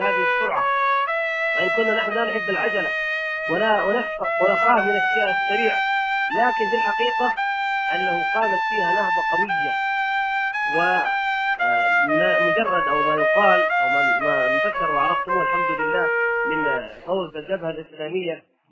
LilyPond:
\new Staff \with { instrumentName = "trumpet" } { \time 4/4 \tempo 4 = 114 b'4 cis''4 e''2 | dis''1 | e''4 fis''4 g''2 | a''2 g''2 |
a''2 g''2 | gis''4 g''4 f''4 dis''4 | cis''4 dis''4 f''4 dis''4 | cis''4 c''4 ais'2 | }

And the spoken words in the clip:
هذه السرعة. وإن كنا نحن لا نحب العجلة ولا ونشفق ونخاف من الشيء السريع لكن في الحقيقة أنه قامت فيها نهضة قوية. و ما مجرد أو ما يقال أو ما انتشر وعرفتموه الحمد لله من فوز الجبهة الإسلامية